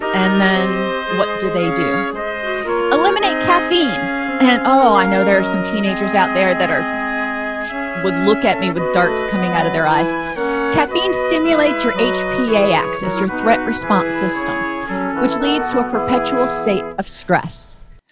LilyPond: <<
  \new Staff \with { instrumentName = "trumpet" } { \time 4/4 \tempo 4 = 113 dis''2. f''4 | dis''4 cis''4 dis''4 f''4~ | f''4 fis''16 f''8. dis''2~ | dis''2~ dis''8 e''4.~ |
e''8 dis''2 gis''4 fis''8~ | fis''8 dis''4 e''4 dis''4 cis''8~ | cis''4 b'2 cis''4 | a'2 gis'2 | }
  \new Staff \with { instrumentName = "oboe" } { \time 4/4 ais'4 c''2 cis''4 | c''4 ais'4 gis'2~ | gis'4 ais'2 gis'4~ | gis'1 |
a'8 b'2. cis''8~ | cis''8 b'2.~ b'8~ | b'8 ais'8 fis'4 gis'2~ | gis'8 fis'16 e'16 fis'4 e'2 | }
  \new Staff \with { instrumentName = "clarinet" } { \time 4/4 g'2 gis'2~ | gis'8 fis'8 f'4 dis'4 cis'4~ | cis'2. c'4~ | c'2~ c'8 cis'4.~ |
cis'8 fis'4 b4 e'4 cis'8~ | cis'8 fis'4 e'4 fis'4 gis'8~ | gis'8 fis'16 e'16 dis'4 e'2 | cis'4 b2. | }
  \new Staff \with { instrumentName = "bassoon" } { \time 4/4 dis'4 c'4 gis4 cis'4 | gis4 ais4 c'4 cis'4 | c'4 ais4 fis4 gis4~ | gis2~ gis8 cis'4.~ |
cis'8 b8 a8 gis8 fis8 e4 ais8~ | ais8 b4 gis4 fis4 e8~ | e8 fis8 b,4 e4 cis4 | fis8 e8 dis8 b,8 e2 | }
>>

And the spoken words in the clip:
and then what do they do? Eliminate caffeine. And oh i know there are some teenagers out there that are would look at me with darts coming out of their eyes. Caffeine stimulates your hpa axis your threat response system which leads to a perpetual state of stress